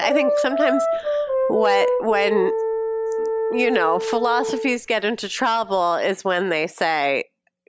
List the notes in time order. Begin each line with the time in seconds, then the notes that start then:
0.00 D5
0.50 E5
1.03 D5
1.28 C5
1.52 B4
2.06 A4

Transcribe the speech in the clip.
I think sometimes what when you know, philosophies get into trouble is when they say